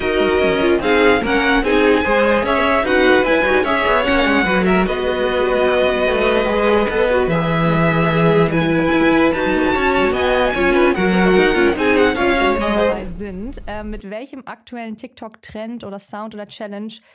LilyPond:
<<
  \new Staff \with { instrumentName = "violin" } { \time 4/4 \tempo 4 = 148 dis''2 f''4 fis''4 | gis''2 e''4 fis''4 | gis''4 e''4 fis''4. e''8 | dis''1~ |
dis''2 e''2~ | e''4 gis''2 a''4~ | a''4 gis''2 fis''4~ | fis''4 gis''8 fis''8 f''4 dis''4 | }
  \new Staff \with { instrumentName = "violin" } { \time 4/4 ais'2 gis'4 ais'4 | gis'4 c''4 cis''4 b'4~ | b'4 cis''2 b'8 ais'8 | b'1~ |
b'1 | gis'4 b'2. | cis''4 dis''4 cis''8 b'8 ais'4~ | ais'4 gis'4 cis''4. c''8 | }
  \new Staff \with { instrumentName = "viola" } { \time 4/4 fis'4. f'8 dis'4 cis'4 | dis'4 gis'2 fis'4 | e'8 fis'8 gis'4 cis'4 fis'4~ | fis'1 |
gis'4 a'8 fis'8 gis'2~ | gis'4 e'2 fis'4~ | fis'2 f'4 fis'4~ | fis'8 f'8 dis'4 f'8 fis'8 gis'4 | }
  \new Staff \with { instrumentName = "cello" } { \time 4/4 dis'4 cis'4 c'4 ais4 | c'4 gis4 cis'4 dis'4 | e'8 dis'8 cis'8 b8 ais8 gis8 fis4 | b2. a4 |
gis4 b4 e2~ | e2 e'4 dis'4 | cis'4 b4 cis'4 fis4 | dis'8 cis'8 c'4 cis'4 gis4 | }
>>